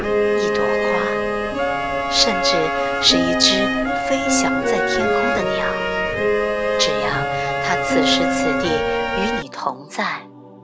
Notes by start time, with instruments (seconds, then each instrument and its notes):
0.00 tuba G#3, cello G#4, violin C5, trumpet D#5
1.51 tuba C#4, violin C#5
1.58 trumpet F5
3.07 tuba C4, violin D#5, trumpet D#5
3.85 tuba C#4, violin C#5, trumpet F5
4.24 tuba C4
4.62 tuba A#3, cello F#4, trumpet F#5
5.00 tuba G#3, cello G#4, trumpet F5
5.36 tuba F#3, cello A#4, trumpet D#5
6.14 tuba G#3, cello G#4, violin C5
7.11 tuba C#3, violin C#5, trumpet F5
7.88 tuba C4
8.63 tuba A#3, cello A#4, trumpet G5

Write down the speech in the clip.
一朵花，甚至是一只飞翔在天空的鸟，只要它此时此地与你同在。